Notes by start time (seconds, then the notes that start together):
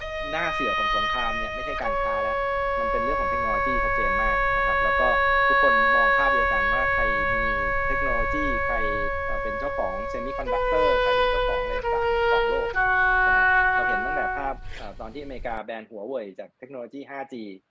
0.00 D#5
1.82 C#5
10.45 B4
11.83 A#4
12.73 F#4